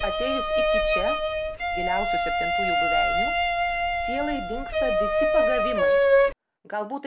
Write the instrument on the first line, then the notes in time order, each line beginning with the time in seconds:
violin
0.00 D#5
1.59 F5
4.72 D#5
5.78 C#5